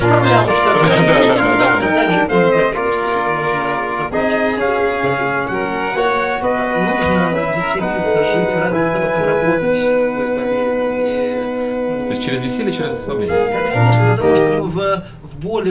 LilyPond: <<
  \new Staff \with { instrumentName = "trumpet" } { \time 4/4 \tempo 4 = 131 ais'8 c''8 d''4 dis''4 f''4 | g''4 f''8 dis''8 d''2~ | d''4 dis''4 f''2 | fis''2 dis''2 |
e''4 fis''2 gis''4~ | gis''4 fis''2.~ | fis''1~ | fis''4 f''2 dis''4 | }
  \new Staff \with { instrumentName = "violin" } { \time 4/4 f'4 ais'4. a'8 ais'4~ | ais'4 c''4 ais'2~ | ais'4 gis'2. | ais'4 cis''4 b'2~ |
b'8 ais'8 b'2.~ | b'1~ | b'1~ | b'4 gis'8 b'8 ais'8 gis'8 g'4 | }
  \new Staff \with { instrumentName = "trombone" } { \time 4/4 d'8 dis'8 f'4 dis'4 f'4 | dis'8 d'8 c'4 f'2~ | f'4 dis'4 cis'2~ | cis'4 fis'2. |
e'4 dis'2 e'4~ | e'4 dis'2.~ | dis'1~ | dis'2 d'4 ais4 | }
  \new Staff \with { instrumentName = "tuba" } { \time 4/4 ais,4 ais4 c'4 d'4 | dis'4 a4 ais2~ | ais4 c'4 cis'4 cis4 | fis4 ais4 b2 |
cis'4 b8 a8 gis8 fis8 e8 fis8 | gis8 e8 b2.~ | b1 | ais8 gis8 ais4 ais,4 dis4 | }
>>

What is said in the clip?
справлялся. Да, да, да, Так жить нельзя, конечно. Можно закончить э, болезнью какой-нибудь. э. А, Нужно веселиться, жить радостно, а потом работать сквозь болезнь. И, ну, То есть через веселье, через расслабление. Да, конечно, потому что мы в, в боли